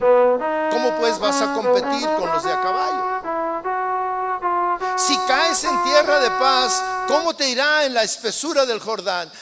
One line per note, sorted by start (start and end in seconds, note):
0.00 0.39 B3
0.39 1.20 D#4
1.22 1.62 C#4
1.62 1.82 B3
1.83 2.01 C#4
2.01 2.21 D#4
2.24 2.43 E4
2.43 3.23 F#4
3.23 3.64 E4
3.64 4.41 F#4
4.41 4.80 F4
4.80 5.60 F#4
5.64 6.05 F4
6.05 7.26 F#4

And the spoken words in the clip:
¿cómo pues vas a competir con los de a caballo? Si caes en tierra de paz, ¿cómo te irá en la espesura del Jordán?